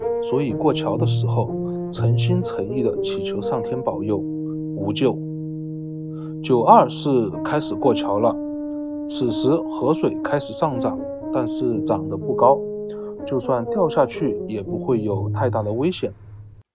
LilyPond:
\new Staff \with { instrumentName = "tuba" } { \time 4/4 \tempo 4 = 123 ais4 dis4 ais,4 f4 | ais,4 ais8 gis8 g4 ais4 | dis1~ | dis2. dis'4 |
d'2. dis'4~ | dis'4 cis'4 c'8 cis'8 dis'4 | dis4 gis2 cis'8 b8 | ais4 gis8 fis8 f8 cis8 gis,4 | }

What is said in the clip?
所以过桥的时候。诚心诚意的祈求上天保佑，无救。九二是开始过桥了，此时河水开始上涨，但是涨得不高，就算掉下去也不会有太大的危险。